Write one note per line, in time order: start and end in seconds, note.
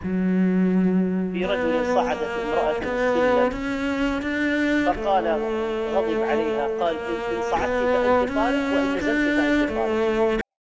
0.03 1.42 F#3
1.42 2.11 B3
2.11 2.82 A#3
2.84 3.51 B3
3.51 4.22 C#4
4.22 4.92 D4
4.95 6.86 A3
6.86 7.57 A#3
7.59 8.28 B3
8.28 8.98 C#4
9.00 9.68 D4
9.68 10.39 A3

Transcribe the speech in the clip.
في رجل صعدت امرأته السلم فقال غضب عليها قال إن صعدت فأنت طالق وإن نزلت فأنت طالق.